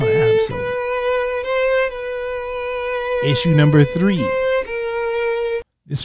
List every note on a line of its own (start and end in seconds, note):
0.00 0.47 A4
0.50 1.43 B4
1.43 1.89 C5
1.89 4.16 B4
4.17 4.64 C5
4.66 5.61 A#4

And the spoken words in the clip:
on Adam Silver. Issue number three this